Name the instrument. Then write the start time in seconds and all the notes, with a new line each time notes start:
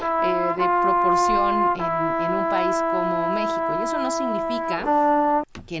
trombone
0.00 E4
0.58 F4
1.79 E4
4.85 D4